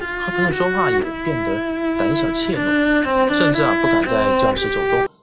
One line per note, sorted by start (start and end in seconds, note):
0.00 0.50 F4
0.51 1.02 F#4
1.02 2.54 E4
2.55 3.04 D4
3.04 3.28 C4
3.28 3.53 D4
3.53 4.04 E4
4.05 4.56 C4
4.57 5.06 G4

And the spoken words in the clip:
和朋友说话也变得胆小怯懦，甚至啊不敢在教室走动，